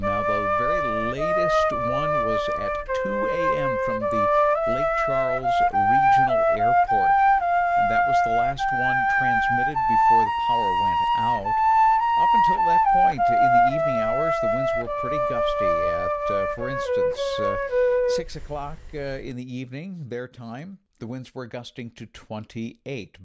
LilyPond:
\new Staff \with { instrumentName = "flute" } { \time 4/4 \tempo 4 = 105 d''2 dis''4 d''4~ | d''4 c''2 d''4 | e''4. f''8 g''4 e''8 f''8 | g''4 f''2 g''4~ |
g''4 a''4 ais''2 | a''4 ais''4 a''8 g''8 f''4 | e''2 d''2~ | d''4 cis''8 b'8 cis''4 b'4 | }